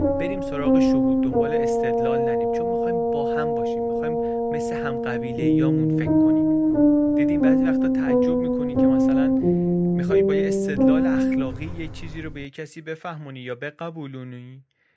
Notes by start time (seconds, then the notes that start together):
0.00 C#4
0.64 C4
1.33 A#3
5.37 D#3
6.05 D#4
6.74 D4
7.40 C4
8.07 B3
8.75 C4
9.41 F3
10.08 G3
10.77 C4